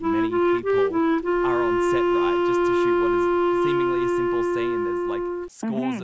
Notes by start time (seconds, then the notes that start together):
0.00 E4
0.29 F4
0.63 G4
0.90 E4
1.22 F4